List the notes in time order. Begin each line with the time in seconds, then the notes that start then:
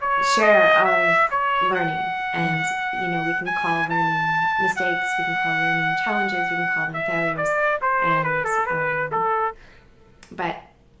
0.00 C#5
0.41 D#5
0.85 E5
1.30 C#5
1.74 F#5
3.45 G#5
3.89 A5
4.75 F#5
6.93 E5
7.36 D5
7.81 C5
8.23 B4
8.44 A4
8.66 B4
9.11 A4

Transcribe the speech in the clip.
share of learning and yeah. you know we can call learning mistakes we can call learning challenges we can call them failures and um, but